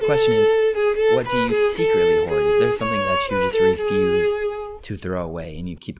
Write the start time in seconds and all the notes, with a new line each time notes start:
0.00 A4
0.74 G#4
0.96 A4
1.25 B4
1.49 G#4
1.77 A4
2.28 G#4
2.80 C#5
3.29 B4
3.52 A4
3.77 G#4